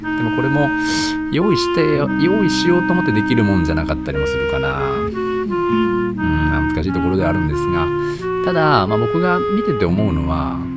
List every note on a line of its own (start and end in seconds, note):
0.00 1.36 D#4
1.38 2.03 F4
2.03 4.08 D#4
4.11 4.75 A#4
4.75 5.10 G#4
5.11 5.45 F#4
5.47 6.14 F4
6.14 6.82 D#4
6.82 7.16 C#4
7.16 7.49 D#4
7.49 8.17 F4
8.18 8.85 F#4
8.85 9.87 G#4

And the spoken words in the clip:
でもこれも用意して用意しようと思ってできるもんじゃなかったりもするかなうん難しいところではあるんですがただ、まあ、僕が見てて思うのは